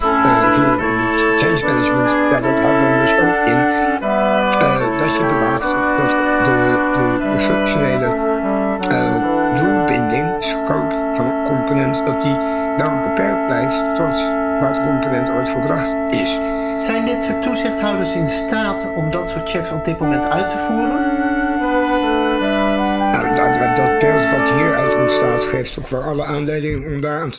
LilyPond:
<<
  \new Staff \with { instrumentName = "flute" } { \time 4/4 \tempo 4 = 75 a'8 b'8 cis''4 d''4 e''4 | fis''4 e''8 d''8 cis''4 d''4~ | d''4 e''2 fis''4~ | fis''4 e''2.~ |
e''1~ | e''1~ | e''4 fis''2. | e''8 fis''16 g''16 fis''4 e''8 d''4. | }
  \new Staff \with { instrumentName = "oboe" } { \time 4/4 e'4 a'4. gis'8 a'4~ | a'4 b'4 a'8 g'8 fis'4~ | fis'4 b'4 a'2~ | a'1~ |
a'1~ | a'1~ | a'2. b'4~ | b'4 a'2. | }
  \new Staff \with { instrumentName = "clarinet" } { \time 4/4 cis'8 d'8 e'4 d'4 e'4 | d'8. cis'16 b4 e'4 d'4~ | d'2 cis'4 d'4~ | d'4 cis'2.~ |
cis'1~ | cis'1~ | cis'4 d'2.~ | d'2 cis'4 fis'4 | }
  \new Staff \with { instrumentName = "bassoon" } { \time 4/4 a,4 a4 b4 cis'4 | d'4 g4 a4 b4~ | b4 g4 a8 g8 fis8 e8 | d4 a2.~ |
a1~ | a1~ | a4 d'4 cis'4 b8 a8 | g4 a2 d4 | }
>>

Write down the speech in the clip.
uh, voeren. En dat change management, ja, dat houdt dan dus ook in dat je bewaakt dat de, de, de functionele doelbinding, scope van een component, dat die wel beperkt blijft tot waar het component ooit voor bedacht is. Zijn dit soort toezichthouders in staat om dat soort checks op dit moment uit te voeren? Nou, dat beeld wat hieruit ontstaat geeft toch wel alle aanleiding om daar aan te